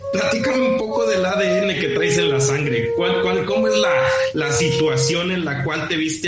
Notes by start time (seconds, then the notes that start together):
0.00 C#5
0.40 C5
0.87 C#5
1.29 D#5
1.73 G#4
2.60 A#4
3.47 C5
4.35 A#4